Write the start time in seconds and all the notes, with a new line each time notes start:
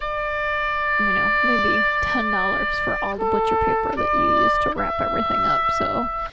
0.00 D5
3.18 A4
3.96 D5
4.76 E5